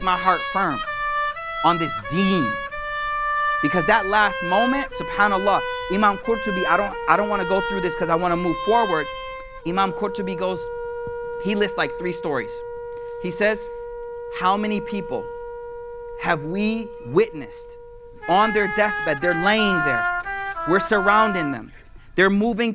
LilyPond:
\new Staff \with { instrumentName = "oboe" } { \time 4/4 \tempo 4 = 89 cis''4 dis''16 d''8. e''4 cis''4 | d''2~ d''16 c''4 b'8.~ | b'4~ b'16 c''4 ais'4.~ ais'16~ | ais'16 c''2 ais'4.~ ais'16~ |
ais'1~ | ais'1~ | ais'2. gis'4~ | gis'8 g'8 f'4 g'8 e'8 f'4 | }